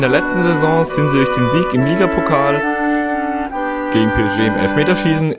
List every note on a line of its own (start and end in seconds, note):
0.00 0.89 B2
0.00 0.86 D4
0.00 0.87 F#4
0.00 0.88 B4
0.86 1.76 B3
0.86 1.73 F#4
0.86 1.74 B4
0.86 1.75 D5
1.74 2.61 C#4
1.74 2.62 E4
1.74 3.48 A4
1.74 2.61 E5
2.61 3.48 D4
2.61 3.05 D4
2.61 3.48 F#5
3.09 3.51 C#4
3.49 4.37 B3
3.49 5.22 D4
3.49 4.35 G4
3.49 5.22 G5
4.35 5.22 G3
4.35 5.22 B4